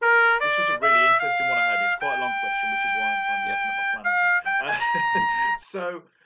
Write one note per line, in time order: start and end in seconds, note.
0.01 0.39 A#4
0.39 0.80 D5
0.81 1.19 E5
1.19 2.00 F5
2.00 4.01 G5
4.03 4.44 F5
4.45 4.65 G5
4.66 4.79 G#5
4.79 5.60 A#5